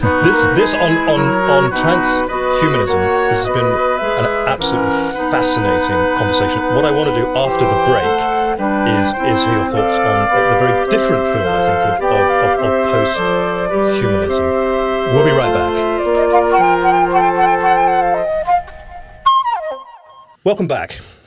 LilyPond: <<
  \new Staff \with { instrumentName = "flute" } { \time 4/4 \tempo 4 = 105 b'2 cis''4 b'4 | dis''4 fis''4 dis''4 e''4 | fis''1~ | fis''4 g''4 fis''4 g''4~ |
g''4 f''2 e''4 | f''4 g''8 f''8 e''4 d''4~ | d''4 e''2 f''8 e''8 | d''4 c''2. | }
  \new Staff \with { instrumentName = "oboe" } { \time 4/4 fis'4 gis'4 ais'4 fis'4 | b'4 cis''4 b'2 | ais'4 b'2.~ | b'4 c''2 b'4 |
c''4 d''2 c''4~ | c''4 d''4 c''2 | b'4 c''2.~ | c''8 ais'4. a'2 | }
  \new Staff \with { instrumentName = "clarinet" } { \time 4/4 dis'4. e'4 fis'8 dis'4 | fis'2. gis'4 | cis'4 dis'2.~ | dis'4 g'4 a'4 d'4 |
e'4 a'4 g'2 | a'4 g'2 a'4 | g'2. f'4~ | f'1 | }
  \new Staff \with { instrumentName = "bassoon" } { \time 4/4 b8 ais8 gis4 fis4 b,4 | b4 ais4 b4 gis4 | e4 b2.~ | b4 e4 a4 g4 |
c'2 b4 c'4 | f4 b4 c'4 f4 | g4 c'4. ais8 a4 | ais4 f2. | }
>>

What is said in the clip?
this this on on on transhumanism. This has been an absolutely fascinating conversation. What I want to do after the break is is hear your thoughts on uh, the very different field I think of of of, of post humanism. We'll be right back. Welcome back